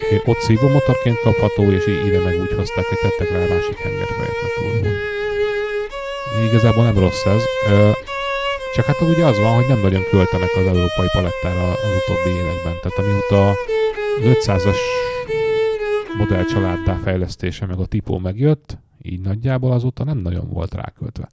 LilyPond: \new Staff \with { instrumentName = "violin" } { \time 4/4 \tempo 4 = 112 a'8 ais'8 c''4 ais'4 gis'4~ | gis'4 ais'4 gis'4 ais'4~ | ais'4 gis'2 cis''4~ | cis''4 c''2 cis''4 |
c''2~ c''8 ais'4. | dis''4 c''2. | b'4. a'8 gis'8 a'8 b'4~ | b'8 a'4 gis'8 e'2 | }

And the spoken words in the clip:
ott szívó motorként kapható, és ide meg úgy hozták, hogy tettek rá másik hengerfejet, meg turbót. Mhm. Igazából nem rossz ez. Csak hát ugye az van, hogy nem nagyon költenek az európai palettára az utóbbi években. Tehát amióta az 500-as modellcsaláddá fejlesztése, meg a tipó megjött, így nagyjából azóta nem nagyon volt ráköltve.